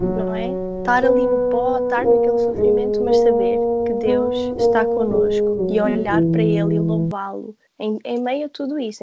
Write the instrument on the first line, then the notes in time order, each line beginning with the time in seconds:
tuba
0.00 F#3
0.99 B3
2.03 A#3
2.57 G#3
3.06 A#3
4.05 B3
4.58 A#3
5.10 G#3
5.57 F#3
6.10 E3